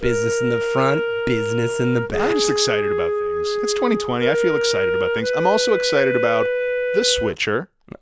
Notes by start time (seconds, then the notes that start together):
0.00 A#4
2.10 G#4
4.18 A#4
5.21 B4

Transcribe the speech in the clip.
Business in the front, business in the back. I'm just excited about things. It's 2020. I feel excited about things. I'm also excited about The Switcher.